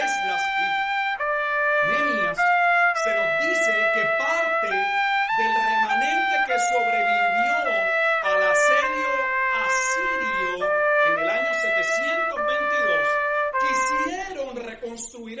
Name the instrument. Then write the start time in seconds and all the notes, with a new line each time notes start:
trumpet
0.00 G5
1.18 D5
2.37 F5
2.94 E5
4.70 G5
5.28 A5
5.88 G5
6.49 F5
7.64 E5
8.24 D5
8.82 C5
10.60 D5
11.17 E5
12.36 D5
13.53 C5